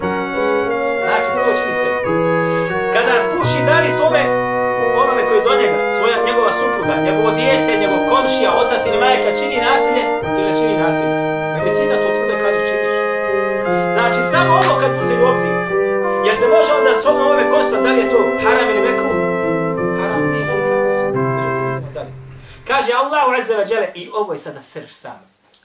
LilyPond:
<<
  \new Staff \with { instrumentName = "trumpet" } { \time 4/4 \tempo 4 = 88 fis''4 f''4 dis''4 cis''4~ | cis''4 b'4 dis''2 | f''4 d''4 g''2~ | g''4 f''2 g''4~ |
g''4 dis''2. | f''4 dis''8 d''2~ d''8 | c''4 d''4 e''2~ | e''4 d''2 c''4 | }
  \new Staff \with { instrumentName = "horn" } { \time 4/4 ais'8 b'8 cis''4. b'4. | ais'4 fis'4 b'2~ | b'4 ais'2. | c''2 ais'2~ |
ais'4 c''2.~ | c''2. b'4 | a'4 g'2 a'4~ | a'2 g'2 | }
  \new Staff \with { instrumentName = "trombone" } { \time 4/4 cis'4. fis'4. gis'4 | fis'8 e'8 dis'4 fis'2 | gis'4 f'4 dis'2~ | dis'2 d'4 dis'4~ |
dis'2 gis'2~ | gis'4 g'4 gis'4 g'8 f'8 | e'4 d'4 c'2~ | c'2 b4 e'4 | }
  \new Staff \with { instrumentName = "tuba" } { \time 4/4 fis8 gis8 ais4 b4 e4 | fis4 b,4 b4 ais4 | gis4 ais4 dis4 dis'8 d'8 | c'8 ais8 gis4 ais4 dis4~ |
dis4 gis2~ gis8 g8 | f4 c4 f4 g4 | a4 b4 c'8 b8 a8 g8 | f8 e8 f8 d8 g4 c4 | }
>>